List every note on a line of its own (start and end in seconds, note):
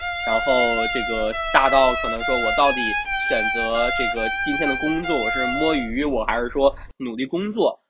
0.00 1.30 F5
1.31 2.18 E5
2.19 2.62 F5
2.63 3.05 G#5
3.05 3.70 G5
3.74 4.15 F5
4.15 5.02 G5
5.02 5.89 F5